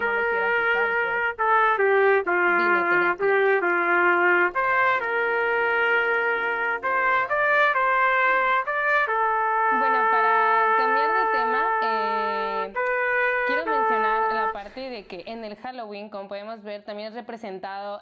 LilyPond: \new Staff \with { instrumentName = "trumpet" } { \time 4/4 \tempo 4 = 132 ais'2. a'4 | g'4 f'2 g'4 | f'2 c''4 ais'4~ | ais'2. c''4 |
d''4 c''2 d''4 | a'1~ | a'1 | b'2 a'2 | }